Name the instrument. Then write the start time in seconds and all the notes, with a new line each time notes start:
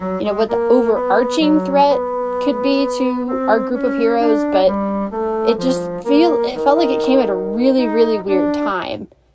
bassoon
0.00 F#3
0.23 G#3
0.48 A#3
0.93 B3
1.39 F#3
1.88 B3
3.26 C4
3.72 C#4
4.18 D4
4.66 G3
5.10 A3
5.57 F3
6.03 A#3
6.54 D#3
7.76 D#4
8.27 D4